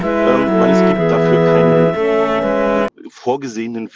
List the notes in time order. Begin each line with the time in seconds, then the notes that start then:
0.00 G#3 E4 B4 E5
0.47 F#3 A4
0.96 E3 B3 G#4
1.93 A3 C#4 A4
2.41 G#3 B4